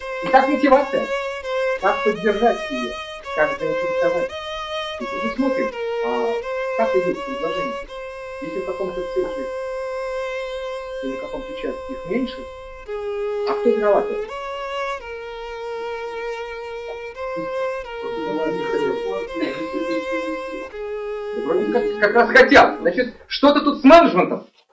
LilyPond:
\new Staff \with { instrumentName = "violin" } { \time 4/4 \tempo 4 = 84 c''4 cis''4 c''8 cis''8 dis''4~ | dis''8 cis''8 c''4 dis''4 cis''8 c''8 | ais'4 c''4 cis''4 c''4~ | c''1~ |
c''2 gis'2 | cis''4 ais'2. | c''4 ais'2 c''4~ | c''4 gis'2. | }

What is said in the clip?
Итак, мотивация. Как поддержать ее, как заинтересовать. И тут же смотрим, а как идут предложения. Если в каком-то цехе или в каком-то участке их меньше, а кто виноват в этом? Вроде как, как раз хотят. Значит, что-то тут с менеджментом.